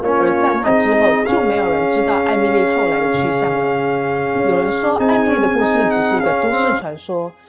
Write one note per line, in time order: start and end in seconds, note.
0.00 0.62 A#3
0.00 0.62 C#4
0.00 0.62 F4
0.00 0.64 C#5
0.62 1.26 C4
0.62 1.24 D#4
0.62 6.82 G#4
0.62 1.24 D#5
1.24 4.97 C#4
1.24 3.13 C#4
1.24 4.96 F5
3.13 4.34 C#3
4.34 4.96 C#4
4.97 6.20 C4
4.97 5.26 D#4
4.97 5.91 G#5
5.26 5.57 C#4
5.60 6.22 D#4
5.91 6.20 F#5
6.20 6.82 C#4
6.20 6.50 C#4
6.20 6.82 F5
6.50 6.81 C4